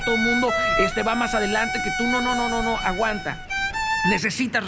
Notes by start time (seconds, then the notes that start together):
0.00 F#5
0.47 E5
0.90 F#5
3.49 G5
3.73 A5